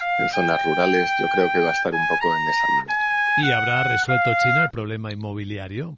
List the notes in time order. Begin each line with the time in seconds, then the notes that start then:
0.00 F5
0.32 G5
1.91 G#5
2.20 A#5
2.87 G#5
3.42 F#5
4.08 F5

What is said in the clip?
en zonas rurales. Yo creo que va a estar un poco en esa línea. ¿Y habrá resuelto China el problema inmobiliario?